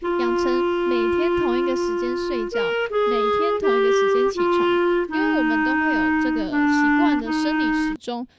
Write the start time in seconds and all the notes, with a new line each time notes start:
0.02 F4
2.52 A#4
2.90 G#4
3.60 G4
4.34 F4
5.08 D#4
6.49 D4
7.23 D#4